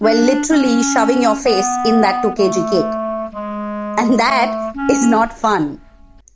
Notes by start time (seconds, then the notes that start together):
0.00 D4
0.48 C#4
1.42 B3
2.36 A3
3.32 G#3
4.26 A3
4.73 C#4